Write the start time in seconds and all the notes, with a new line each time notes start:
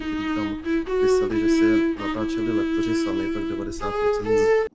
0.00 D#4
0.64 E4
0.87 F#4
1.31 E4
1.99 D#4
2.16 E4
3.80 G#4
4.25 A4